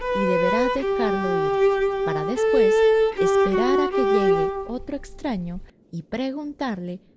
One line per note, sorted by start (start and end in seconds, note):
0.00 0.78 B4
0.81 2.34 G4
2.34 3.12 A4
3.16 3.52 G4
3.52 3.91 F#4
3.91 4.69 G4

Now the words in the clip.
y deberá dejarlo ir, para después esperar a que llegue otro extraño y preguntarle